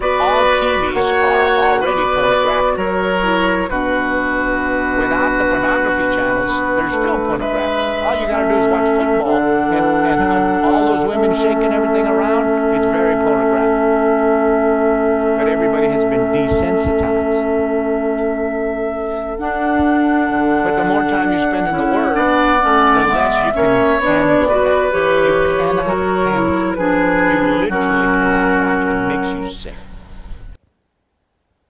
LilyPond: <<
  \new Staff \with { instrumentName = "flute" } { \time 4/4 \tempo 4 = 65 d''4 fis''4 d''4 cis''4 | b'1 | e''2 fis''2 | e''1~ |
e''1~ | e''4 fis''2.~ | fis''4 e''4 d''4 cis''4~ | cis''4 b'4 ais'2 | }
  \new Staff \with { instrumentName = "oboe" } { \time 4/4 b'4 cis''4 b'4 ais'4 | fis'1 | b'4 a'2.~ | a'1~ |
a'1~ | a'1 | d''4. cis''4 b'4. | ais'4 gis'4 fis'2 | }
  \new Staff \with { instrumentName = "clarinet" } { \time 4/4 fis'2.~ fis'8 e'8 | d'1~ | d'4 cis'4 d'2 | cis'1~ |
cis'1~ | cis'4 d'2~ d'8 e'8 | d'8 cis'8 b8 cis'8 d'8 fis'8 g'4 | fis'8 e'8 d'4 cis'2 | }
  \new Staff \with { instrumentName = "bassoon" } { \time 4/4 b4 ais4 b4 fis4 | b,2. b8 a8 | gis4 a4 d8 e8 fis8 d8 | a1~ |
a1~ | a4 d'4 d4 d'8 cis'8 | b8 a8 gis8 ais8 b4 e4 | fis4 f4 fis2 | }
>>